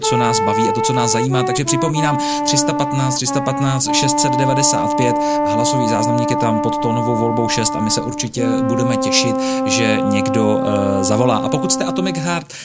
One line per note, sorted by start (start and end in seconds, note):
0.01 1.27 A4
1.27 1.59 F#4
1.62 1.91 E4
1.91 3.19 D4
3.21 3.82 C#4
3.82 8.28 D4
8.33 12.43 C4